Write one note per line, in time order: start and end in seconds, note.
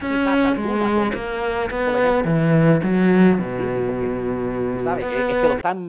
0.01 0.56 C#4
0.56 1.12 G#3
1.14 1.70 A#3
1.70 2.24 B3
2.24 2.80 E3
2.83 3.38 F#3
3.38 5.01 B2
5.01 5.57 B3